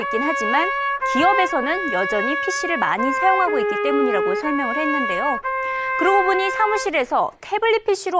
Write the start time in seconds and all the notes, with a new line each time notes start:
0.00 C#5
1.01 C5
1.48 C#5
2.98 C5
3.46 G#4
4.42 C#5
5.43 C5